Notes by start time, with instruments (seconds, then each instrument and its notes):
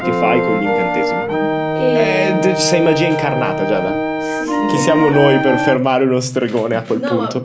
0.00 tuba F3, trombone C4, horn A4, trumpet F5
0.62 tuba A#3, trombone D4, horn A#4
1.27 tuba D#3, trombone D#4, trumpet G5
3.85 tuba D#4
4.46 tuba D4, trombone F4, trumpet A#5
5.11 tuba D#4, trombone D#4, trumpet G5
5.44 trombone D4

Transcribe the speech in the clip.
che fai con gli incantesimi. Mm. E... Eh, sei magia incarnata, Giada. sì, sì. Chi siamo noi per fermare uno stregone a quel No, punto?